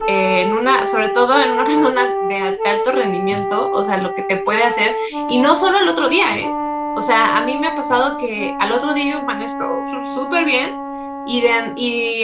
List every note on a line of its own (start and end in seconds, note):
0.00 0.63 A4
0.63 1.26 G4
1.31 1.93 A4
1.93 2.56 G4
2.56 2.88 A4
2.88 4.47 G4
4.47 5.09 A4
5.09 5.73 D4
5.76 6.37 E4
6.37 8.28 D4
8.31 12.13 C#4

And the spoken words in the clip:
eh, en una, sobre todo en una persona de, alto rendimiento, o sea, lo que te puede hacer, y no solo el otro día, ¿eh? O sea, a mí me ha pasado que al otro día yo amanezco sú- súper bien y, de, y